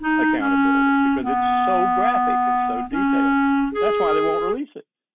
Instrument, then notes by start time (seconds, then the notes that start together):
clarinet
0.00 D#4
0.37 C#4
1.22 B3
2.90 C#4
3.72 G#4